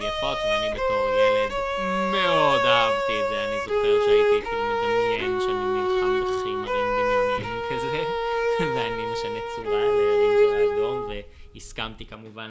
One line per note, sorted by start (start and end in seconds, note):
0.00 0.74 D#5
0.77 1.49 C5
1.49 3.67 C#5
3.67 4.41 G#4
4.44 5.18 A#4
5.20 6.66 F#4
6.66 7.40 B4
7.42 9.64 A#4
9.64 11.12 G#4